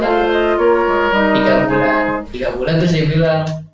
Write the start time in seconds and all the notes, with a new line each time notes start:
0.00 A3 F4 C5 F5
0.30 D#5
0.57 A#3 A#4 C#5
0.87 G#3
1.11 G3 D#4 D#5
1.68 G#3 G#4 C5